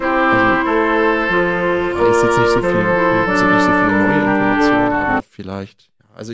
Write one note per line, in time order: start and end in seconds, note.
0.00 0.64 C4
0.00 1.29 E4
0.00 0.65 G4
0.00 1.94 C5
0.65 1.29 A3
0.65 1.95 A4
1.29 1.94 F3
1.29 2.92 F4
1.94 2.61 A#3
1.94 2.62 A#4
1.94 2.59 D5
2.61 3.25 F3
2.61 4.25 A4
2.61 3.27 C5
2.94 3.26 E4
3.25 3.90 F#3
3.25 5.05 D4
3.25 3.89 D5
3.89 4.56 G3
3.89 4.54 A#4
4.25 4.90 G4
4.55 5.20 D3
4.55 5.20 A4
4.90 5.20 F#4
5.05 5.20 C4